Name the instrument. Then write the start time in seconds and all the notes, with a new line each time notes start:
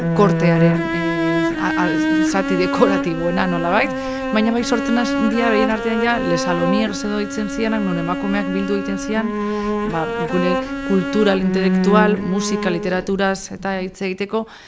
cello
0.00 E3
0.77 E4
1.53 D#4
2.30 C#4
3.04 C4
4.59 C#4
5.33 C4
5.71 A#3
6.10 C4
6.88 C#4
9.16 G#3
9.90 A#3
10.28 C4
10.64 C#4
11.40 F#3
12.19 G#3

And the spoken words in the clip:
kortearen e, a, a, zati dekoratiboena nolabait, baina bai sortzen dia behien artean ja, lesaloniers edo itzen zianak, non emakumeak bildu egiten zian, ba, gune kultural, intelektual, musika, literaturaz eta hitz egiteko,